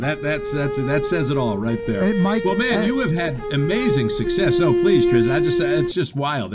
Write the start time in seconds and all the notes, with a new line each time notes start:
0.02 G#4
1.68 A#4
3.38 G#4
4.23 F4